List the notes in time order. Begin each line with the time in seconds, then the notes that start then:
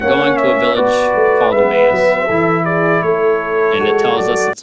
0.00 A#3 C#4 C#5 F#5
0.36 E5
0.75 B3 F#4 B4 D5
1.14 A3
1.50 G#3 B3 E5
1.91 F#3
2.25 E3 E4 A4
2.64 G#4 D5
3.02 A3 A4 C#5
3.78 G#3 F#4
4.16 F#3 D5